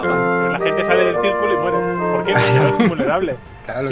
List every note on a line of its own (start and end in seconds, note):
0.00 0.56 F3
0.00 0.57 C4
0.00 0.56 A4
0.00 0.58 F5
0.56 0.84 G3
0.56 1.16 G4
0.56 0.84 A#4
0.56 1.12 D#5
0.86 1.13 A3
0.86 1.13 C5
1.12 1.69 A#3
1.12 1.98 F4
1.12 1.68 D5
1.12 1.41 D5
1.42 1.98 A#4
1.70 2.24 F3
1.70 2.24 C5
1.98 2.26 D#4
1.98 2.26 A4
2.24 2.80 G3
2.24 2.84 D4
2.24 2.82 G4
2.24 2.80 A#4